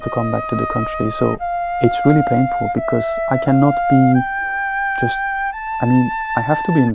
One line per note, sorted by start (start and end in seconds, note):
0.00 1.38 D#5
1.39 2.76 F5
2.76 3.45 E5
3.45 4.13 F5
4.13 5.51 G5
5.52 6.90 A5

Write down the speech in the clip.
to come back to the country. So it's really painful because I cannot be just. I mean, I have to be in